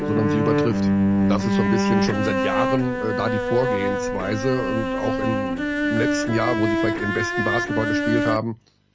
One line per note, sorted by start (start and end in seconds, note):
0.00 0.70 D3
0.70 1.39 G2
1.39 2.09 G3
2.10 2.79 C4
2.79 4.19 B3
4.21 5.57 C4
5.57 6.27 D4
6.27 6.97 E4
6.99 7.67 F4
7.67 8.37 D4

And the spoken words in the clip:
sondern sie übertrifft. Das ist so ein bisschen schon seit Jahren äh, da die Vorgehensweise und auch in, im letzten Jahr, wo sie vielleicht ihren besten Basketball gespielt haben,